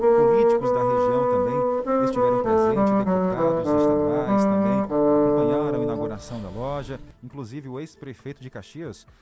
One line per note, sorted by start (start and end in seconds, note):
0.00 0.60 A#3
0.60 1.82 B3
1.85 2.13 C4
2.13 2.43 B3
2.43 2.74 A3
2.74 3.04 G3
3.05 3.35 F#3
3.35 3.63 E3
3.63 4.24 D3
4.26 4.87 G3
4.88 6.10 D3